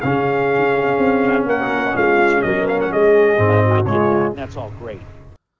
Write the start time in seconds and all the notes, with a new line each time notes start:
0.00 C#3 C#4 G#4 F5
0.98 C4
1.45 A#3 A#4 F#5
1.93 G#3 F4 F5
2.42 F#3 A#4 D#5
2.68 F5
2.80 F#5
2.92 G#3 G#4 D#5
3.36 G#2 C4
3.64 F#4
3.84 C#3 G#3 F4 C#5